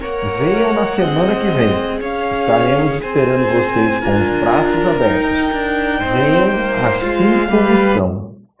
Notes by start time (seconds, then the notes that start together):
0.00 A#3 A#4 C#5 F#5
0.98 C4 G#4 D#5
2.00 C#4 C#5 F5
3.01 C4 C5 G#5
4.00 D4 F4 A#4
5.00 D#4 G5
5.52 D4
5.98 C4 C5
6.51 A#3
6.99 G#3 F4 F5
7.48 G3 G4 B4